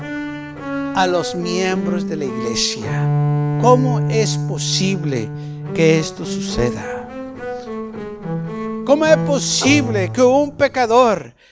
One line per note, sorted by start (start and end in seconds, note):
0.00 0.57 D4
0.59 1.14 C#4
1.14 1.41 B3
1.41 1.69 A3
1.73 2.27 G3
2.27 2.83 A3
2.85 5.66 D3
5.66 5.93 G3
5.93 6.22 F#3
6.22 6.50 G3
6.52 6.80 A3
6.80 7.08 B3
7.08 7.36 C4
7.38 7.66 B3
7.66 7.94 A3
7.96 8.23 G#3
8.23 8.48 E3
8.48 9.04 A3
9.05 9.61 E3
9.64 10.21 A2